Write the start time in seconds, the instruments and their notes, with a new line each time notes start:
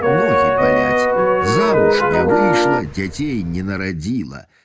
0.00 tuba A#3, trombone F#4, trumpet C#5, horn C#5
0.57 tuba B3, trumpet D#5
0.88 horn B4
1.16 tuba F#3, trumpet C#5
1.42 horn A#4
1.59 trombone E4
1.68 tuba G#3, trombone D#4, trumpet B4
1.98 trombone F4, horn G#4
2.12 trombone D#4, horn F#4
2.22 tuba A#3, horn F4
2.28 trombone D4, trumpet A#4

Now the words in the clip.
ногі баляць. Замуж не выйшла, дзяцей не нарадзіла.